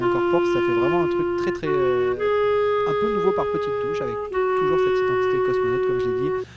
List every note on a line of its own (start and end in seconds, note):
0.00 1.60 F4
1.62 2.16 F#4
2.16 4.31 G#4
4.31 6.44 F#4